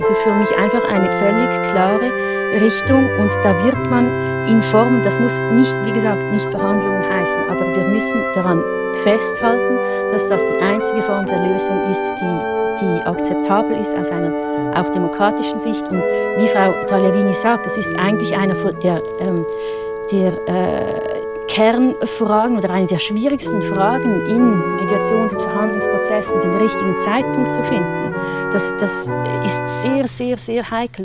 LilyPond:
<<
  \new Staff \with { instrumentName = "trumpet" } { \time 4/4 \tempo 4 = 64 c''4 f''4 d''2 | c''2. d''4 | e''4 d''2 e''8 fis''8 | g''2 fis''2~ |
fis''4 e''4 d''2 | cis''1~ | cis''4 b'4 cis''4 d''4 | cis''4 b'4 ais'4 b'4 | }
  \new Staff \with { instrumentName = "horn" } { \time 4/4 a'8 b'8 c''2 b'4 | g'1~ | g'4 a'4 g'4. a'8 | g'4 a'2.~ |
a'4 b'2 gis'4 | a'1~ | a'4 gis'2 fis'4 | e'8 a'8 fis'2. | }
  \new Staff \with { instrumentName = "trombone" } { \time 4/4 e'4 a'4 g'4. f'8 | e'2. d'4 | c'2 b4 c'4 | d'4 a4 d'2~ |
d'4 b2 e'4~ | e'1~ | e'2 cis'8 b8 a8 b8 | cis'4 d'4 cis'4 d'4 | }
  \new Staff \with { instrumentName = "tuba" } { \time 4/4 a4 f4 g4 g,4 | c2. b4 | c'4 fis4 g4 a4 | b4 cis'4 d'2~ |
d'4 gis2 e4 | a1~ | a4 e4 f4 fis8 gis8 | a8 fis8 d8 e8 fis4 b,4 | }
>>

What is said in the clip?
Es ist für mich einfach eine völlig klare Richtung und da wird man in Form, das muss nicht, wie gesagt, nicht Verhandlungen heißen, aber wir müssen daran festhalten, dass das die einzige Form der Lösung ist, die, die akzeptabel ist aus einer mhm. auch demokratischen Sicht. Und wie Frau Tagliavini sagt, das ist eigentlich einer der ähm, der äh, Kernfragen oder eine der schwierigsten Fragen in Mediations- und Verhandlungsprozessen, den richtigen Zeitpunkt zu finden. Das, das ist sehr, sehr, sehr heikel.